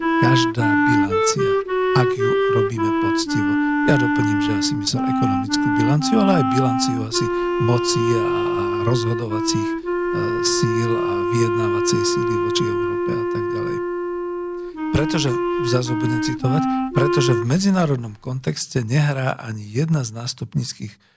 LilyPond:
\new Staff \with { instrumentName = "clarinet" } { \time 4/4 \tempo 4 = 110 e'4 d'4 a'8 g'8 fis'4 | g'4 e'4 d'2~ | d'4 c'4 d'4 c'4~ | c'4 f'2.~ |
f'4 e'4 f'2~ | f'1~ | f'2. dis'4 | f'4 dis'4 c'4 f'4 | }